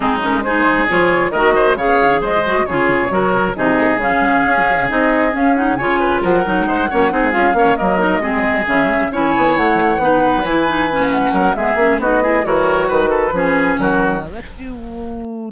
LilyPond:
<<
  \new Staff \with { instrumentName = "flute" } { \time 4/4 \tempo 4 = 135 gis'8 ais'8 c''4 cis''4 dis''4 | f''4 dis''4 cis''2 | dis''4 f''2 dis''4 | f''8 fis''8 gis''4 fis''2~ |
fis''8 f''4 dis''2 e''8~ | e''8 gis''4 fis''2 gis''8~ | gis''4 fis''4 e''4 dis''4 | cis''4 b'2 ais'4 | }
  \new Staff \with { instrumentName = "oboe" } { \time 4/4 dis'4 gis'2 ais'8 c''8 | cis''4 c''4 gis'4 ais'4 | gis'1~ | gis'4 cis''8 b'8 ais'4 c''8 cis''8 |
gis'4 cis''8 ais'4 gis'4.~ | gis'8 cis''2 b'4.~ | b'4. ais'8 gis'4 fis'8 gis'8 | ais'4 b'8 a'8 gis'4 fis'4 | }
  \new Staff \with { instrumentName = "clarinet" } { \time 4/4 c'8 cis'8 dis'4 f'4 fis'4 | gis'4. fis'8 f'4 fis'4 | dis'4 cis'2 dis'4 | cis'8 dis'8 f'4. dis'4 cis'8 |
dis'8 f'8 cis'8 ais8 dis'8 c'4 cis'8~ | cis'8 e'2 dis'4 e'8 | dis'8 cis'4. b8 cis'8 dis'8 e'8 | fis'2 cis'2 | }
  \new Staff \with { instrumentName = "bassoon" } { \time 4/4 gis2 f4 dis4 | cis4 gis4 cis4 fis4 | c4 cis4 cis'4 c'4 | cis'4 cis4 f8 fis8 gis8 ais8 |
c'8 cis'8 ais8 fis4 gis4 cis8~ | cis8 cis'8 b8 a4 b4 e8~ | e4. fis8 gis8 ais8 b4 | e4 dis4 f4 fis4 | }
>>